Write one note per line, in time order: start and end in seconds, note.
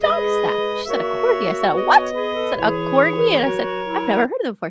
0.00 0.86 G#3
0.00 0.86 G#4
0.00 0.87 B4
0.00 0.84 D#5
0.84 1.71 A#3
0.84 2.14 F#4
0.84 2.12 C#5
0.84 1.69 E5
1.71 2.56 B3
1.71 2.57 D#5
2.12 2.34 G#4
2.12 3.41 B4
2.34 2.55 A4
2.57 3.42 E3
2.57 3.44 G#4
2.57 4.26 C#5
3.42 4.26 F#3
3.42 3.85 F#4
3.42 4.26 A#4
3.85 4.26 E4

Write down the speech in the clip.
dog is that? She said, A corgi. I said, A what? I said, A corgi. Corgi. And I said, I've never heard of them before.